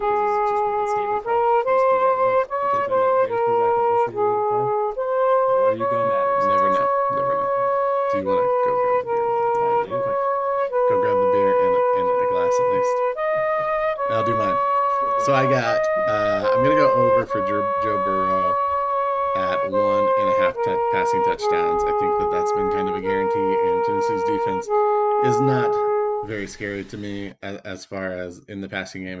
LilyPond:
\new Staff \with { instrumentName = "saxophone" } { \time 4/4 \tempo 4 = 73 gis'4. ais'8 c''4 cis''8 c''8 | ais'4 gis'4 c''4 cis''4~ | cis''2 b'4 ais'4 | cis''4 b'2. |
dis''4 cis''2 dis''4 | c''4 cis''2. | c''4 ais'4 gis'2 | ais'2 gis'2 | }